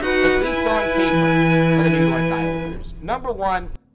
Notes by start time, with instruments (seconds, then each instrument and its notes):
0.00 cello D#4, viola F#4, violin B4 F#5
0.42 cello E4, viola E4, violin G#5
1.11 cello E3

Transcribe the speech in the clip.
at least on paper, for the New York Islanders. Number one,